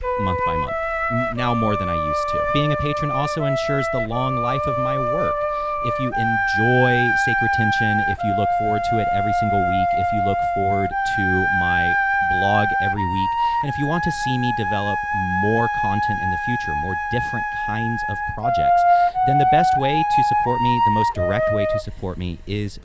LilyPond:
\new Staff \with { instrumentName = "flute" } { \time 4/4 \tempo 4 = 88 b'4 e''4 d''2~ | d''4 e''4 d''2~ | d''4 g''2. | f''1 |
g''2. ais''4 | gis''1~ | gis''2. f''4 | fis''4 gis''4 ais''4 dis''4 | }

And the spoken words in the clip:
month by month now more than I used to. Being a patron also ensures the long life of my work. If you enjoy Sacred Tension, if you look forward to it every single week, if you look forward to my blog every week. And if you want to see me develop more content in the future, more different kinds of projects, then the best way to support me, the most direct way to support me is